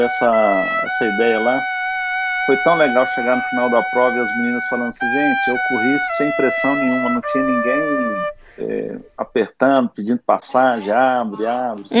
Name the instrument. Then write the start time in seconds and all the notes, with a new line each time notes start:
trumpet
0.00 F#5
0.32 E5
0.85 F#5
4.99 G5
5.54 F#5
6.09 E5
7.22 D5